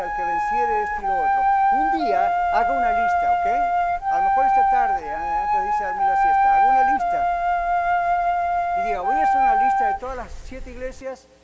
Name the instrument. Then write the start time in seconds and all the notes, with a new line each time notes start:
flute
0.00 G#5
1.02 G5
1.99 F5
4.00 G5
5.00 G#5
5.98 G5
6.98 F5
9.01 G5